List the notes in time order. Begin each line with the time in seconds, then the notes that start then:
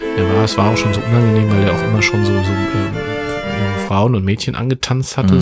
0.00 A3 C4 E4 A4
0.48 G#3 E4 B4 E5
0.97 A3 A4 C5
1.46 E3 G4 G5
1.95 F4 A5
2.20 D5
2.43 C#4 E4 E5
2.92 D4 A4 D5 F5
3.40 G3 A#4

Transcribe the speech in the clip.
Er war, es war auch schon so unangenehm, weil er auch immer schon so, so äh, junge Frauen und Mädchen angetanzt hatte, mhm.